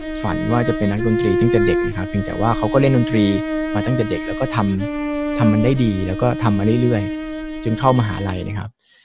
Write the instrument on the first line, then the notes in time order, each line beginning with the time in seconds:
viola
0.00 D#4
0.97 F4
1.92 D#4
4.78 D4
5.75 D#4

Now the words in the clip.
ฝันว่าจะเป็นนักดนตรีตั้งแต่เด็กนะครับ เพียงแต่ว่าเขาก็เล่นดนตรีมาตั้งแต่เด็ก แล้วก็ทำทำมันได้ดี แล้วก็ทำมาเรื่อยๆ จนเข้ามาหาลัยนะครับ